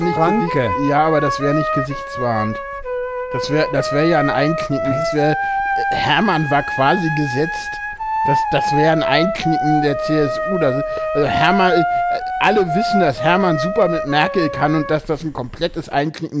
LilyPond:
\new Staff \with { instrumentName = "flute" } { \time 4/4 \tempo 4 = 128 gis'4 b'4 cis''4 dis''4 | cis''2 b'2 | dis''2 e''4 g''4~ | g''4 gis''2.~ |
gis''4 a''4 gis''4 e''4 | fis''4 dis''2. | f''2 fis''4 f''4 | dis''2 cis''2 | }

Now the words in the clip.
nicht Franke. Gesicht, ja, aber das wäre nicht gesichtswahrend. Das wäre das wär ja ein Einknicken. Das wär, Hermann war quasi gesetzt. Das, das wäre ein Einknicken der CSU. Das, also Hermann, äh, alle wissen, dass Hermann super mit Merkel kann und dass das ein komplettes Einknicken